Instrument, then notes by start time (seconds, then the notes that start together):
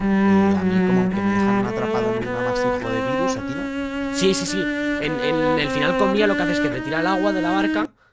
cello
0.00 G3
0.55 F#3
1.12 G3
1.65 A3
2.25 B3
2.82 C4
3.36 C#4
4.47 D4
5.05 B3
5.62 C4
6.17 D4
6.74 D#4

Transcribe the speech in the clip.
eh, a mí como que me dejan atrapado en un amasijo de virus, ¿a ti no? Sí, sí, sí. En, en el final con Mía lo que hace es que te tira el agua de la barca